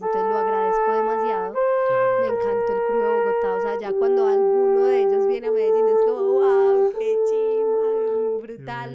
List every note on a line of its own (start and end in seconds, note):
0.01 1.54 A4
1.54 2.29 C5
2.29 3.83 A#4
3.85 5.39 G4
5.42 6.15 A4
6.15 6.92 G4
6.94 8.44 A4